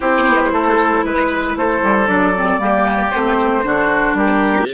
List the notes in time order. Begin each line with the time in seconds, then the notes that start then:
0.00 C4 E4 G4 C5
0.27 B3
0.52 A3 A4
1.04 G#3 B4
1.56 A3 A4 C5
1.82 G3
2.07 F#3 D4 D5
2.36 C4
2.58 G3 A#3 G4
3.10 A3 C4 C5
3.62 D3 D4 F#4
4.14 G3 G4 A#4